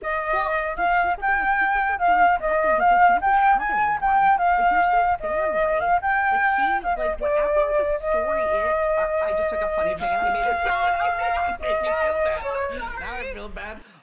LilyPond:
\new Staff \with { instrumentName = "flute" } { \time 4/4 \tempo 4 = 150 dis''2 f''4 g''4~ | g''4 f''4 dis''4 f''4 | g''4 gis''4 g''4 f''4~ | f''4 dis''4. f''8 g''4~ |
g''4 f''8 dis''8 d''2 | dis''1~ | dis''4 f''2.~ | f''4 dis''2 cis''4 | }